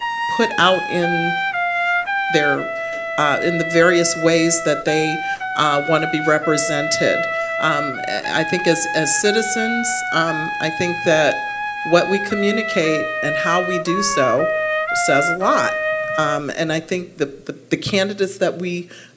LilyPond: \new Staff \with { instrumentName = "trumpet" } { \time 4/4 \tempo 4 = 117 ais''4 gis''4 g''4 f''4 | g''4 e''2.~ | e''4. g''4 fis''4.~ | fis''8 e''2. fis''8 |
gis''2 fis''2 | gis''1 | e''4 dis''2 cis''4 | dis''4 f''4 dis''2 | }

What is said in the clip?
put out in their uh, in the various ways that they uh, want to be represented. Um, I think as as citizens, um, I think that what we communicate and how we do so says a lot. Um, and I think the, the, the candidates that we